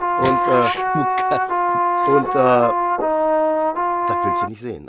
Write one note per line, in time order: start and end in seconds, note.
0.00 0.75 F4
0.75 1.49 F#4
1.49 2.24 F4
2.25 2.61 F#4
2.61 2.99 F4
3.00 3.75 D#4
3.75 4.48 F4